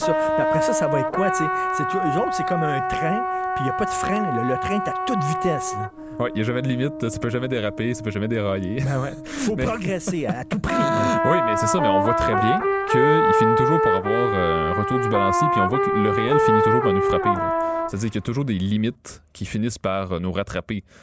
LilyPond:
\new Staff \with { instrumentName = "trombone" } { \time 4/4 \tempo 4 = 107 dis'2 fis'2~ | fis'1~ | fis'2~ fis'8 dis'4.~ | dis'1~ |
dis'2. e'4~ | e'4 d'8 e'8 fis'8 g'8 a'4~ | a'4 g'2 f'4 | g'4 a'4 g'8. f'16 e'4 | }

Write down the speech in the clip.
ça. Puis après ça, ça va être quoi, tu sais? C'est tout. Eux autres, c'est comme un train, puis il n'y a pas de frein. là. Le train est à toute vitesse. Ouais, il n'y a jamais de limite, ça peut jamais déraper, ça peut jamais dérailler. Ben ouais. Faut Mais- progresser à, à tout prix. là. Oui, mais c'est ça, mais on voit très bien qu'il finit toujours par avoir euh, un retour du balancier, puis on voit que le réel finit toujours par nous frapper. C'est-à-dire qu'il y a toujours des limites qui finissent par nous rattraper.